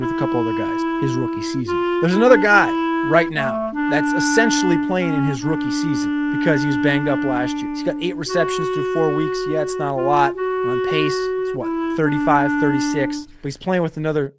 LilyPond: \new Staff \with { instrumentName = "clarinet" } { \time 4/4 \tempo 4 = 145 e'1 | f'4 e'8 d'8 e'2 | a4 d'2. | cis'4 d'2.~ |
d'1 | fis'1 | f'4 fis'2. | e'4 d'2. | }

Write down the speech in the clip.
with a couple other guys his rookie season. There's another guy right now that's essentially playing in his rookie season because he was banged up last year. He's got eight receptions through four weeks. Yeah, it's not a lot on pace. It's what, 35, 36, but he's playing with another